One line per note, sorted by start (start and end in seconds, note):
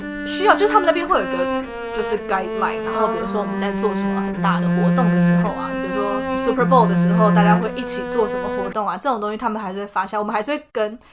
0.00 1.09 D4
1.12 1.64 C4
1.64 2.17 A#3
2.17 3.25 A3
3.25 4.34 G3
4.36 5.45 F3
5.48 6.57 C4
6.59 7.63 F3
7.63 8.72 B3